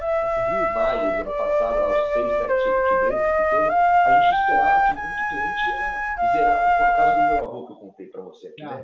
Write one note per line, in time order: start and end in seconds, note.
0.00 1.24 E5
1.25 2.48 D5
2.48 3.10 C5
3.10 3.69 D#5
3.69 4.31 F5
4.31 4.93 G5
4.95 6.17 G#5
6.17 7.40 F5